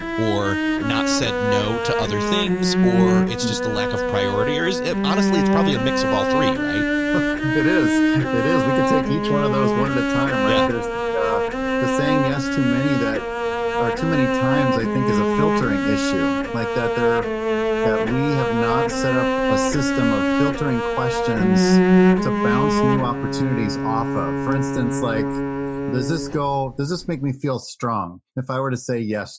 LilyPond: \new Staff \with { instrumentName = "cello" } { \time 4/4 \tempo 4 = 73 e'8 dis'8 cis'8 b8 ais8 gis8 fis4 | b2 g4 c'4 | d'4 dis'4 c'4 gis4 | cis'8 c'8 ais4 c'4 cis'4 |
ais4 c'4 gis4 cis'4 | ais4 a4 ais4 c'4 | cis'4 ais4 fis4 gis4 | cis1 | }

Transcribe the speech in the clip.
or not said no to other things or it's hmm. just a lack of priority or is it, honestly it's probably a mix of all three, right? it is. It is. We could take each one of those one at a time, right? Yeah. There's uh, the saying yes too many that are too many times, I think is a filtering issue. Like that there that we have not set up a system of filtering questions to bounce new opportunities off of. For instance, like, does this go, does this make me feel strong if I were to say yes